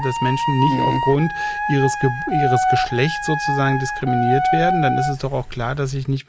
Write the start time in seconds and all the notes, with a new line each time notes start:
0.00 A#5
1.17 G#5
2.28 F#5
2.88 G#5
4.03 F#5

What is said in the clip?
dass Menschen nicht mhm. aufgrund ihres Ge ihres Geschlechts sozusagen diskriminiert werden, dann ist es doch auch klar, dass ich nicht